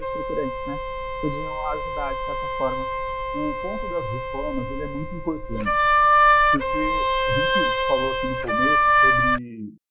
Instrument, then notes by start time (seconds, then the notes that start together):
oboe
0.00 C5
5.65 D5
6.59 C5
8.47 D5